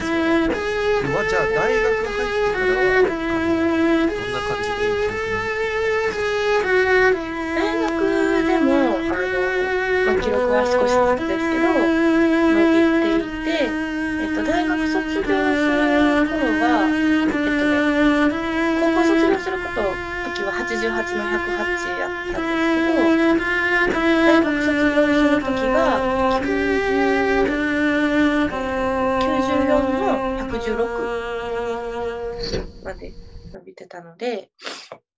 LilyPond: \new Staff \with { instrumentName = "cello" } { \time 4/4 \tempo 4 = 59 e'8 gis'8 a'4 gis'8 fis'8 e'4 | gis'4 a'4 gis'8 fis'8 e'4~ | e'4 fis'4 b4 e'4~ | e'4 dis'2 d'4 |
dis'4 d'4 e'4 f'4~ | f'2 e'4 f'8 e'8 | d'4 c'4 g'4 d'4 | c'2 ais2 | }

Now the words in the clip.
ですよね。で、わ、じゃあ、大学入ってからは、あのーどんな感じに記録伸びていったんですか？大学でも、あの、まあ、記録は少しずつですけど、伸びていて、えっと、大学卒業する頃は、えっとね、高校卒業すること、時は88の108やったんですけど、大学卒業する時が90、えー、94の116 まで伸びてたので、